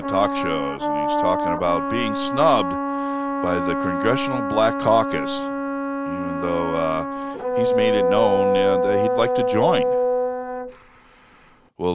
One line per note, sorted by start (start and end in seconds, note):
0.00 0.78 C#4
0.78 1.61 D4
1.64 7.39 C#4
7.40 10.68 B3